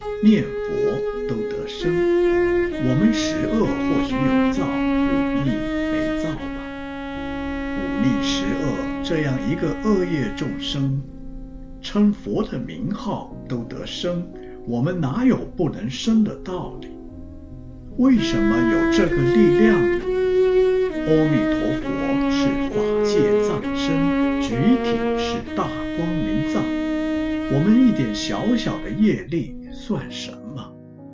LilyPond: \new Staff \with { instrumentName = "viola" } { \time 4/4 \tempo 4 = 66 gis'2 f'4 dis'4 | cis'8 c'8 cis'4 dis'4 cis'4~ | cis'1 | c'1~ |
c'1 | e'4 f'4 fis'4 dis'4 | cis'4 gis4 cis'4 ais4 | dis'1 | }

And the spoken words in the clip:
念佛都得生，我们十恶或许有造，忤逆没造吧？忤逆十恶这样一个恶业众生，称佛的名号都得生，我们哪有不能生的道理？为什么有这个力量呢？阿弥陀佛是法界藏身，具体是大光明藏。我们一点小小的业力算什么？